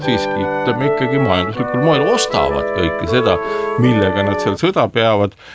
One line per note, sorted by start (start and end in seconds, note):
0.00 0.78 G3
0.00 1.15 D4
0.00 0.76 B4
0.00 0.39 G5
0.41 0.79 F#5
0.77 1.53 A3
0.77 1.53 A4
0.77 1.55 E5
1.15 1.53 C#4
1.53 1.91 B3
1.53 2.29 F#4
1.53 3.05 B4
1.53 2.29 D5
1.92 2.28 A3
2.28 3.04 G#3
2.28 3.81 E4
2.28 2.48 E5
2.49 3.06 D5
3.05 3.43 A3
3.05 4.19 A4
3.05 3.81 C#5
3.44 3.81 G#3
3.81 4.57 F#3
3.81 4.57 D4
3.81 4.57 D5
4.21 4.57 G#4